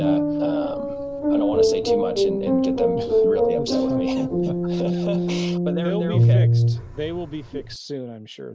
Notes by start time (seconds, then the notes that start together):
0.00 D4
0.60 C#4
1.22 D4
1.53 A3
1.85 A#3
2.15 G3
2.45 C4
2.77 A#3
3.09 A3
3.36 A#3
3.69 C4
4.31 F3
6.13 A#2